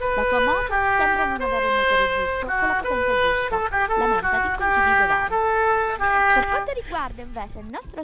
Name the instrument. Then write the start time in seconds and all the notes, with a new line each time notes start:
oboe
0.00 B4
0.70 G4
1.39 C5
2.47 F#4
2.83 B4
3.51 A4
3.71 G4
3.88 A4
4.22 F#4
4.60 G4
5.30 A4
5.99 G4